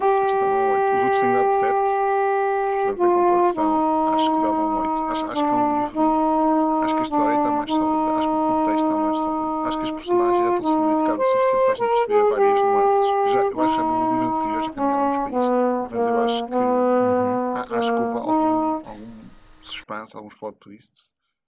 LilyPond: \new Staff \with { instrumentName = "saxophone" } { \time 4/4 \tempo 4 = 102 g'1~ | g'4 f'4 dis'2~ | dis'4 d'4 dis'2 | d'4 dis'2.~ |
dis'4 f'4 dis'4 c''4 | ais'8 gis'8 g'2 dis'4~ | dis'4 cis'4 b4 ais4 | b2 ais4 dis'4 | }